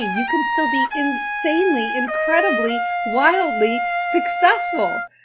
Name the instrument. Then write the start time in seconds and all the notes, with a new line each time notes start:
trumpet
0.00 G#5
0.15 G5
0.28 A#5
0.90 G#5
2.07 D#5
2.68 F5